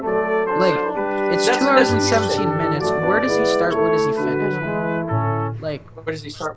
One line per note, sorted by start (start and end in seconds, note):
0.00 0.96 F#3
0.00 0.46 A3
0.00 0.95 A4
0.00 0.46 D5
0.46 2.78 D4
0.46 0.92 C5
0.95 1.87 G3
0.95 2.77 G4
0.95 2.33 B4
1.87 2.33 G2
2.35 2.58 D3
2.35 2.80 A4
2.59 2.82 E3
2.77 3.02 A3
2.77 3.22 F#4
2.77 3.68 D5
2.83 3.00 F#3
3.00 3.23 B3
3.00 3.25 D4
3.24 3.70 G#3
3.24 3.71 B3
3.24 4.17 E4
3.68 4.38 A3
3.68 4.17 A3
3.68 4.14 C#5
4.15 4.61 D3
4.15 4.60 F#4
4.15 5.07 B4
4.38 4.49 G#3
4.49 4.61 F#3
4.60 5.06 E3
4.60 5.09 G#3
4.60 5.52 E4
5.08 5.55 A2
5.08 5.55 C#4
5.08 5.53 A4